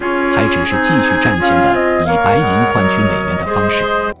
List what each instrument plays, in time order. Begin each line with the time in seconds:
0.00 bassoon C#4, clarinet F4, oboe G#4, flute C#5
0.69 bassoon C4, clarinet D#4, flute G#5
1.36 bassoon C#4, clarinet F4, flute F5
1.71 bassoon C4, flute D#5
2.04 bassoon A#3, clarinet A#4, oboe C#5, flute F5
2.39 bassoon G#3, flute F#5
2.74 bassoon F#3, flute D#5
3.44 bassoon G#3, clarinet G#4, oboe C5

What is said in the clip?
还只是继续战前的以白银换取美元的方式。